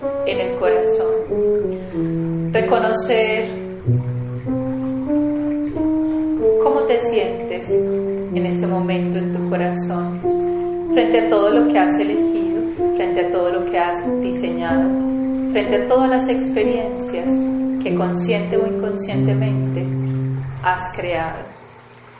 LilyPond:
\new Staff \with { instrumentName = "tuba" } { \time 4/4 \tempo 4 = 94 cis'8 b8 a4 gis8 fis8 e4 | fis2 b,4 c'4 | d'4 dis'4 a4 ais4 | g4 f2. |
f'4 e'4 d'4 e'4 | f'2 b4 c'4~ | c'8 b8 c'4 b4 c'4 | f4 g4 c2 | }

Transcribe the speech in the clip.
en el corazón reconocer ¿Cómo te sientes en este momento en tu corazón frente a todo lo que has elegido, frente a todo lo que has diseñado, frente a todas las experiencias que consciente o inconscientemente has creado?